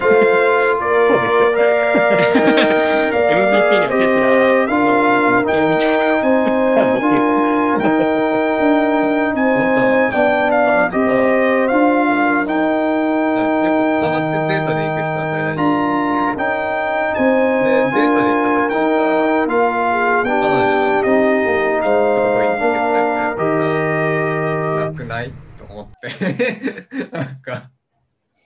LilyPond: <<
  \new Staff \with { instrumentName = "trumpet" } { \time 4/4 \tempo 4 = 77 f''4 d''4 f''4 g''4 | f''4 dis''4 f''4 g''4 | gis''2 g''2 | gis''4 g''8 f''8 dis''4 f''4 |
g''1 | ais''4 g''4 gis''2 | g''4 f''4 g''4 dis''4 | f''2 dis''2 | }
  \new Staff \with { instrumentName = "horn" } { \time 4/4 c''4 ais'4 d''4 dis''4 | d''4 c''4 ais'2 | c''4 ais'2. | c''4 d''4 c''4. ais'8~ |
ais'1~ | ais'2 c''4 ais'4~ | ais'4. gis'8 g'2 | c''4 ais'2. | }
  \new Staff \with { instrumentName = "trombone" } { \time 4/4 f'2 ais'2~ | ais'8 gis'8 g'4 f'4 dis'4~ | dis'4 f'4 dis'2~ | dis'4 d'4 g'4 f'4 |
dis'1 | f'4 dis'2 f'4 | dis'4 f'4 d'4 dis'4~ | dis'4 d'4 g'2 | }
  \new Staff \with { instrumentName = "tuba" } { \time 4/4 a4 ais2 dis'4 | ais4 c'4 d'4 dis'4 | c'4 d'4 dis'4 d'4 | c'4 b4 c'4 d'4 |
dis'2 dis2 | d'4 cis'4 c'4 d'4 | dis'4 ais4 b4 c'8 ais8 | gis4 ais4 dis2 | }
>>